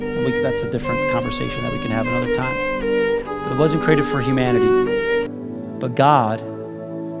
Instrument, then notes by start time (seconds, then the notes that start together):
viola
0.01 A#4
0.83 C5
1.23 C#5
2.04 C5
2.25 A#4
2.42 C5
2.81 A#4
3.26 G#4
4.46 F#4
4.86 A#4